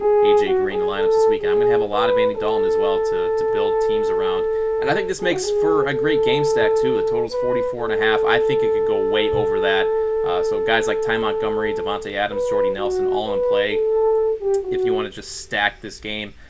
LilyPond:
\new Staff \with { instrumentName = "horn" } { \time 4/4 \tempo 4 = 127 gis'4 fis'8 gis'8 a'4 gis'4 | b'4 a'2.~ | a'2. gis'16 fis'16 gis'8~ | gis'8 a'2. b'8~ |
b'8 a'2.~ a'8~ | a'1~ | a'2 b'4 fis'4 | b'4 a'4. g'8 fis'4 | }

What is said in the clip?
AJ Green in lineups this week, and I'm going to have a lot of Andy Dalton as well to, to build teams around. And I think this makes for a great game stack too. The total's 44 and a half. I think it could go way over that. Uh, so guys like Ty Montgomery, Davante Adams, Jordy Nelson, all in play. If you want to just stack this game,